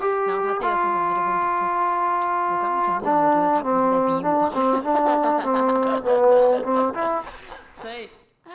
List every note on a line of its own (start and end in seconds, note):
0.00 0.60 G4
0.62 3.02 F4
3.04 3.62 D4
3.62 4.22 C4
4.22 4.52 D4
4.53 4.83 C4
4.83 5.42 D4
5.42 6.02 C4
6.02 6.62 B3
6.63 6.93 C4
6.94 7.24 E4